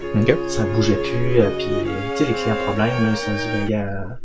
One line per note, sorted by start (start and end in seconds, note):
0.00 1.85 C#3
0.00 1.38 F4
0.00 1.84 G#4
0.00 1.39 C#5
1.39 1.84 F#4
1.39 1.85 D#5
1.84 2.30 C#4
1.84 2.76 G#4
1.84 3.68 C#5
1.84 2.77 F5
2.30 2.76 C4
2.77 3.22 A#3
2.77 3.69 A#4
2.77 3.69 G5
3.22 3.68 D#4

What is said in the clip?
Ok. Ça bougeait plus, euh, puis, euh, tu sais, les clients problèmes, là, ils se sont dit, ben, gars,